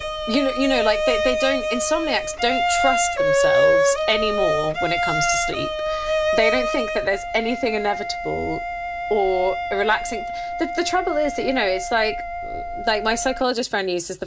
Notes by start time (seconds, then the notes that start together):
0.00 D#5
2.38 F5
3.16 C#5
3.95 D#5
4.74 F5
5.53 D#5
7.09 F5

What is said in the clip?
You know, you know, like they, they don't insomniacs don't trust themselves anymore when it comes to sleep. They don't think that there's anything inevitable or relaxing. The the trouble is that you know it's like like my psychologist friend uses the